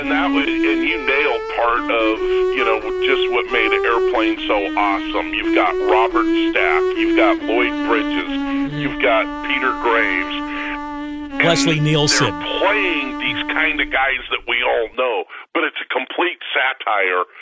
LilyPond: \new Staff \with { instrumentName = "viola" } { \time 4/4 \tempo 4 = 138 cis'4 e'4 a'2 | d'8 e'8 fis'4 g'8 fis'4. | g'4 fis'8 e'8 dis'2~ | dis'8 e'8 fis'4 e'4 fis'4 |
e'4 d'2 cis'4 | d'1~ | d'2 cis'4 d'4~ | d'1 | }